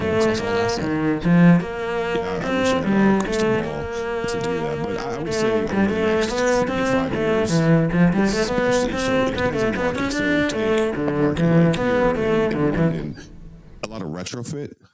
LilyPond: \new Staff \with { instrumentName = "cello" } { \time 4/4 \tempo 4 = 148 a4 ais4 dis4 f4 | ais2 c'4 g4 | a4 ais2.~ | ais4 a4 g8 a4 b8~ |
b8 c'4 a4 e4 f8 | g8 a8 b4 c'4 b8 a8 | b8 cis'8 d'4 a4 d4 | e4 b4 a4 d8 e8 | }